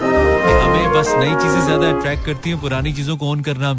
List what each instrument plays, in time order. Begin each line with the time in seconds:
0.00 tuba C4, trombone D#4, horn G4, trumpet D#5
0.23 tuba A#3
0.42 tuba A3, trombone F4, horn C5
0.61 tuba F3, horn A4
0.82 tuba A#3, horn A#4, trumpet C#5
1.05 trombone D#4, horn G#4, trumpet C5
1.26 trombone C#4, horn F#4, trumpet A#4
1.50 tuba C4
1.66 tuba C#4, horn F4, trumpet G#4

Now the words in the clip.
कि हमें बस नई चीज़ें ज़्यादा अट्रैक्ट करती हैं, पुरानी चीज़ों को ऑन करना हम